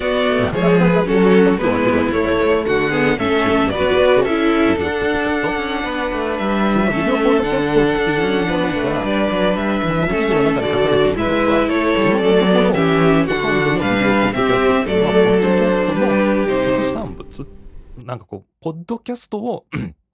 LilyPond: <<
  \new Staff \with { instrumentName = "violin" } { \time 4/4 \tempo 4 = 113 d''4 cis''8 b'8 a'4 b'4 | cis''4 fis''4 e''4 d''4 | e''4 fis''2. | e''2 fis''2~ |
fis''4 d''4 e''2 | d''4 e''4 cis''4 d''4 | e''4 fis''4 f''4 e''4 | d''4 c''4 b'4 c''4 | }
  \new Staff \with { instrumentName = "violin" } { \time 4/4 fis'4 gis'4 fis'4 e'4~ | e'4 fis'8 gis'8 a'4 b'4 | a'2. b'4~ | b'4 a'2. |
b'2. a'4~ | a'4 b'4 a'2 | g'4 fis'4 b'4 g'4 | a'2 g'2 | }
  \new Staff \with { instrumentName = "viola" } { \time 4/4 b4 gis4 cis'4 b4 | a4. b8 cis'4 fis'4 | e'4 d'2.~ | d'4 cis'4 d'2~ |
d'2. cis'4 | fis'4 e'2 a8 b8 | cis'4 d'2 c'4 | a4 d'2 dis'4 | }
  \new Staff \with { instrumentName = "cello" } { \time 4/4 b8 a8 f4 fis4 gis4 | a4 d4 a4 b4 | cis'4 d'4. cis'8 b8 a8 | g4 a4 d4 d'8 cis'8 |
b8 a8 g8 fis8 g8 e8 a4 | d4 gis4 a8 g8 fis4 | e4 d4 g4 c'4 | fis2 g4 c4 | }
>>